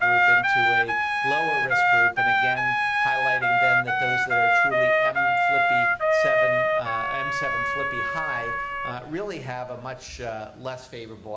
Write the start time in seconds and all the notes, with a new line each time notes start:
0.00 F5
0.43 G5
0.87 G#5
1.69 F5
2.15 G5
2.56 G#5
3.41 F5
3.86 F#5
4.29 F5
4.70 D#5
5.14 F5
5.99 D#5
6.85 C#5